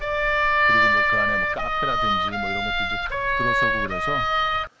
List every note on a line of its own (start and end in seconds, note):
0.00 1.56 D5
1.57 2.31 D#5
2.31 3.09 F5
3.10 3.88 C#5
3.89 4.67 D#5